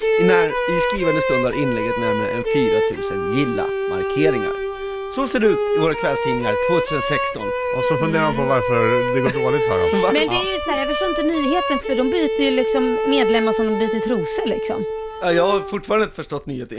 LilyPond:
\new Staff \with { instrumentName = "violin" } { \time 4/4 \tempo 4 = 122 a'4 b'4 c''4 b'4~ | b'4 a'4 g'2~ | g'2. gis'4 | ais'4 b'4 cis''4 b'4~ |
b'8 ais'8 b'2 a'4~ | a'4 d''2 cis''4 | a'1~ | a'2. g'4 | }